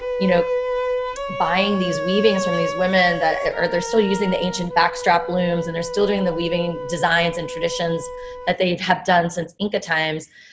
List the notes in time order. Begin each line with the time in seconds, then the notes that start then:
0.00 B4
1.15 C#5
3.51 A#4
4.68 B4